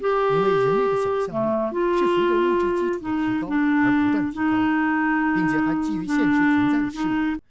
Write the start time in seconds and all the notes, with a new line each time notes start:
0.00 G4
1.30 A3
1.72 F4
3.00 D#4
3.47 D4
4.33 D#4
6.05 D4
6.92 D#4